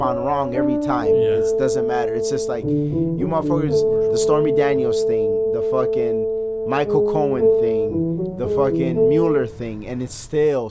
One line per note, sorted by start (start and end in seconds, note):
0.00 0.53 C#4
0.54 1.02 D4
1.02 2.60 A3
2.63 2.89 D3
2.91 3.18 E3
3.19 3.40 F#3
3.40 3.67 D3
3.68 6.84 A3
6.84 7.37 G#3
7.37 7.90 A3
7.91 8.17 E3
8.17 8.43 F#3
8.44 8.69 G#3
8.69 8.94 E3
8.94 9.47 A3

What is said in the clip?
on wrong every time. Yeah. It doesn't matter. It's just like you motherfuckers, the Stormy Daniels thing, the fucking Michael Cohen thing, the fucking Mueller thing, and it's still,